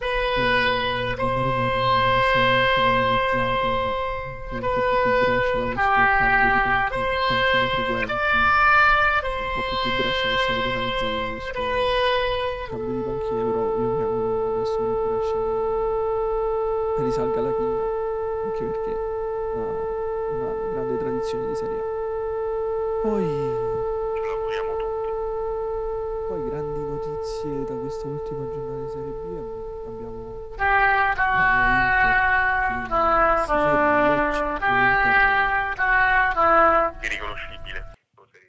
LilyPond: \new Staff \with { instrumentName = "oboe" } { \time 4/4 \tempo 4 = 52 b'4 c''2. | b'4 g'4 c''4 d''4 | c''2 b'4 a'4~ | a'1~ |
a'1~ | a'1~ | a'2~ a'8 g'8 fis'4~ | fis'8 e'8 d'4 g'4 fis'8 e'8 | }